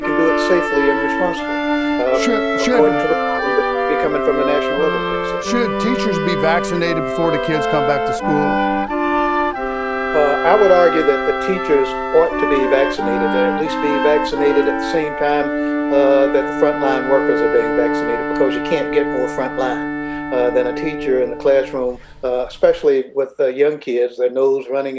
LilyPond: <<
  \new Staff \with { instrumentName = "flute" } { \time 4/4 \tempo 4 = 88 d''4 a''2 e''4 | f''4 g''8 f''8 e''4 d''4~ | d''2 e''4 f''4 | g''4 a''4 g''2~ |
g''4 a''2 g''4 | a''4 g''4 fis''2~ | fis''1~ | fis''1 | }
  \new Staff \with { instrumentName = "oboe" } { \time 4/4 a'2 f''4 e''4 | d''2 c''2 | b'2 c''2 | b'4 d''4 e''2~ |
e''2 d''8 c''8 ais'4 | c''4 ais'8 a'2~ a'8~ | a'1~ | a'1 | }
  \new Staff \with { instrumentName = "clarinet" } { \time 4/4 f'4 e'4 d'4 a'4~ | a'4 g'2 a'4 | g'2. a'4 | d'4 f'4 g'2~ |
g'2 fis'4 d'4 | dis'4 e'4 d'2~ | d'1~ | d'1 | }
  \new Staff \with { instrumentName = "bassoon" } { \time 4/4 d'4 cis'4 d'4 cis'4 | d'8 c'8 b4 c'4 f4 | g2 c'8 b8 a4 | g4 d'4 c'2~ |
c'2 d'4 g4 | c'4 cis'4 d'2 | d1~ | d1 | }
>>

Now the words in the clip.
can do it safely and responsibly. Should, according to the will be coming from the national level pretty soon. Should teachers be vaccinated before the kids come back to school? Uh, I would argue that the teachers ought to be vaccinated, or at least be vaccinated at the same time uh, that the frontline workers are being vaccinated, because you can't get more frontline uh, than a teacher in the classroom, uh, especially with young kids, their nose running